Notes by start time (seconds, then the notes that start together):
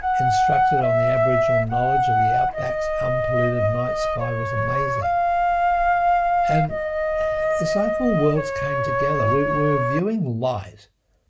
0.00 F#5
0.81 E5
1.69 F#5
2.52 D#5
4.19 C#5
5.01 F5
6.68 D#5
8.35 C#5